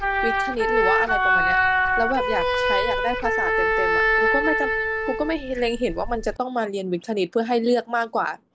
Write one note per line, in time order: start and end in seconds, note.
0.00 0.54 G4
0.58 1.07 A4
1.07 2.14 F#4
2.15 3.22 B4
3.22 5.37 A4